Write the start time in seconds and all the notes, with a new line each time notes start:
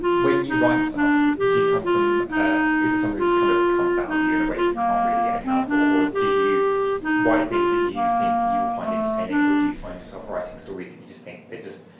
0.00 F4
0.46 D#4
0.94 D4
1.37 G4
1.82 F4
2.28 D#4
3.16 F4
4.06 D#4
4.55 F4
4.74 A#3
5.43 C4
5.66 D4
6.12 G4
7.01 D#4
7.49 F4
7.92 A#3
8.82 A3
9.28 D4